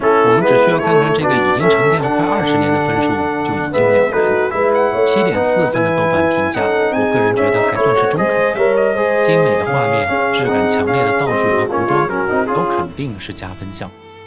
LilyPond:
<<
  \new Staff \with { instrumentName = "trumpet" } { \time 4/4 \tempo 4 = 149 a'4 b'4 cis''4 d''4 | e''4 fis''2.~ | fis''4~ fis''16 e''4 b'4 e''8 fis''16~ | fis''2~ fis''16 gis''4.~ gis''16~ |
gis''16 fis''4 gis''4 e''4 cis''8.~ | cis''16 dis''4 e''8 dis''2~ dis''16 | f''2 fis''4 f''4 | dis''4 cis''4 ais'4 gis'4 | }
  \new Staff \with { instrumentName = "horn" } { \time 4/4 e'2. fis'4 | a'1~ | a'4~ a'16 b'4 fis'4 b'8.~ | b'16 cis''4 b'2~ b'8.~ |
b'16 a'4 gis'2 cis''8.~ | cis''16 c''4 cis''4 c''4.~ c''16 | cis''4 gis'2.~ | gis'8 fis'8 f'4 fis'4 f'4 | }
  \new Staff \with { instrumentName = "trombone" } { \time 4/4 cis'4 b4 a4 d'4 | cis'4 d'2.~ | d'4~ d'16 b4 dis'4 e'8.~ | e'4~ e'16 dis'4 e'4.~ e'16~ |
e'16 dis'2 cis'8 dis'8 e'8 fis'16~ | fis'16 gis'4 ais'4 gis'4.~ gis'16~ | gis'4 cis'4 dis'4 cis'4 | c'4 cis'8 f'8 cis'8 dis'8 f'4 | }
  \new Staff \with { instrumentName = "tuba" } { \time 4/4 a4 gis4 a4 b4 | a4 d'4 d4~ d16 d'8.~ | d'4~ d'16 gis4 a4 gis8.~ | gis16 a4 b4 e4 e'8.~ |
e'16 cis'4 c'4 cis'4 a8.~ | a16 gis4 g4 gis4.~ gis16 | cis4 cis'4 c'4 cis'4 | gis4 ais8 gis8 fis8 c'8 cis'4 | }
>>